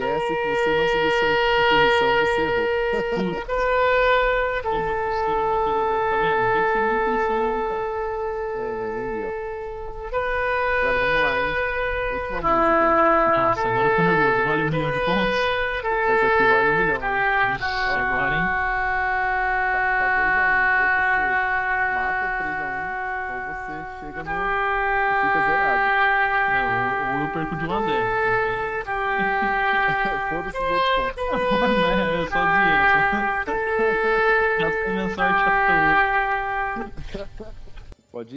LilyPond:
\new Staff \with { instrumentName = "oboe" } { \time 4/4 \tempo 4 = 52 ais'2. b'4 | a'1~ | a'8. b'2 e'4 a'16~ | a'8. b'4 a'4 g'8 fis'8.~ |
fis'1~ | fis'4 g'2. | a'4 g'4. c''8 b'4 | g'4 a'4. g'4. | }